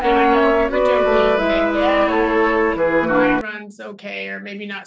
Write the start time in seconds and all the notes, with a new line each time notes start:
0.00 A#3 C#4 C#5 F#5
0.34 E5
0.68 B3 F#4 B4 D5
1.04 A3
1.37 G#3 E4 E5
1.73 D5
2.07 A3 A4 C#5
2.74 E3 G#4 B4
3.07 D4 F#4